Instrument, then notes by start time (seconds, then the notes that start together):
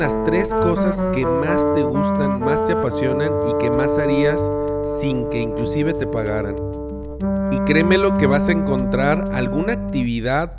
bassoon
0.00 A2
0.49 A3
0.74 G3
0.96 F#3
1.20 E3
1.44 D3
1.92 G3
2.39 A3
2.87 D3
7.18 G3